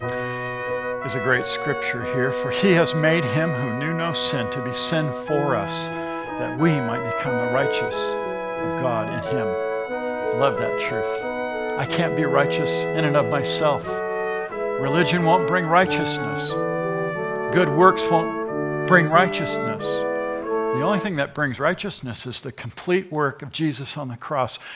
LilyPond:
<<
  \new Staff \with { instrumentName = "trumpet" } { \time 4/4 \tempo 4 = 91 dis''4. e''8 fis''4 dis''4~ | dis''1 | gis''2 fis''8 e''8 fis''4 | gis''2 fis''2 |
e''8 fis''4. e''2~ | e''4 dis''4 e''2 | fis''4 d''2 cis''4 | d''4 e''4 d''4 cis''4 | }
  \new Staff \with { instrumentName = "horn" } { \time 4/4 b'2 cis''4 b'4~ | b'1~ | b'2 ais'4 b'4~ | b'4. cis''16 dis''16 cis''4 b'4~ |
b'8 cis''8 b'8 a'8 gis'2~ | gis'4 a'4 b'4 a'4~ | a'4. g'8 fis'4 e'4 | fis'4 d'4 e'2 | }
  \new Staff \with { instrumentName = "trombone" } { \time 4/4 fis'1~ | fis'1 | e'4. dis'8 e'4 dis'4 | e'2. dis'4 |
e'4 dis'4 b2~ | b4 fis'4 e'8 d'8 cis'4 | d'8 cis'8 b4 a2~ | a4 g8 a8 b4 a4 | }
  \new Staff \with { instrumentName = "tuba" } { \time 4/4 b,4 b4 ais4 b4~ | b1 | e4 e'8 dis'8 cis'4 b8 a8 | gis8 fis8 e4 a4 b8 a8 |
gis8 a8 b4 e2~ | e4 fis4 gis4 a4 | d4 e4 fis8 g8 a4 | d4 g4 gis4 a4 | }
>>